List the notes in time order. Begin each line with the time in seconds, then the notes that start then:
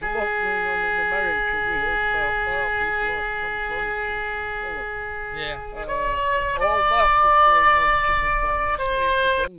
0.01 G#4
5.87 C#5
6.60 D5
8.78 C5